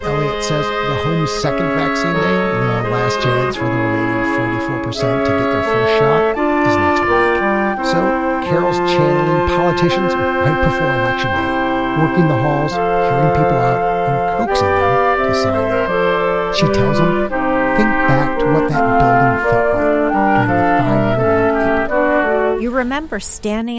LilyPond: <<
  \new Staff \with { instrumentName = "flute" } { \time 4/4 \tempo 4 = 85 dis''2 e''4 dis''4~ | dis''4 cis''2 e''4~ | e''4 a''4 g''2 | a''2 g''2~ |
g''2 f''2~ | f''8 g''8 f''8 e''4 d''4.~ | d''8 c''2 f''4 d''8~ | d''8 g''8 f''8 e''4. d''4 | }
  \new Staff \with { instrumentName = "oboe" } { \time 4/4 c''2 cis''2 | c''4 gis'2 cis''4~ | cis''4 d''2 c''4~ | c''1~ |
c''1~ | c''8 d''4. c''4. b'8~ | b'8 g'2 f'4.~ | f'8 ais'8 a'8 ais'8 a'8 g'8 fis'4 | }
  \new Staff \with { instrumentName = "clarinet" } { \time 4/4 gis'2. a'4 | gis'8 fis'8 e'2 gis'4 | a'4 f'2 e'4 | f'1 |
e'2 a'2~ | a'8 g'4. a'16 ais'16 a'4 g'8 | f'8 dis'4. d'8 c'4 ais8 | d'2 cis'4 d'8 fis'8 | }
  \new Staff \with { instrumentName = "bassoon" } { \time 4/4 gis2 cis'4 fis4 | gis4 cis2 cis'4 | a4 d'4 ais8 g8 c'4 | f2 c'2 |
c2 f2~ | f8 b4 c'4 f4 g8~ | g8 c4 c'8 ais8 a4 ais8 | a8 g8 f8 g8 a4 b8 a8 | }
>>